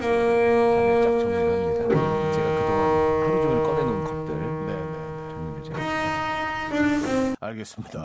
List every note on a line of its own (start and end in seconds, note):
0.00 1.91 A#3
1.93 5.76 D#3
5.77 6.71 D#4
6.71 7.03 D4
7.05 7.35 C4